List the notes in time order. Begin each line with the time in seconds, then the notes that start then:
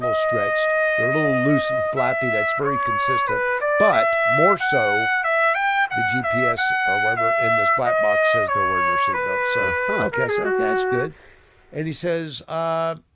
0.00 D#5
1.95 E5
2.64 C#5
3.27 B4
3.60 D5
3.92 E5
4.59 F#5
5.24 E5
5.54 G5
5.90 F#5
6.23 E5
6.57 F#5
7.16 E5
7.85 D#5
8.48 C#5
9.13 B4
10.12 A#4
10.28 G#4
10.44 F#4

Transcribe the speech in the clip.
little stretched. They're a little loose and flappy. That's very consistent. But more so, the GPS or whatever in this black box says they're wearing their seatbelt. So, okay, I said, okay, that's good. And he says, uh,